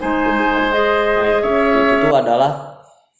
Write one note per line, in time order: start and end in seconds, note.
0.00 1.42 G#3
0.00 0.71 D#4
0.00 1.42 C5
0.00 0.72 G#5
0.71 2.11 G#4
0.71 1.42 D#5
1.42 2.11 C#4
1.42 2.11 C#5
1.42 2.11 E5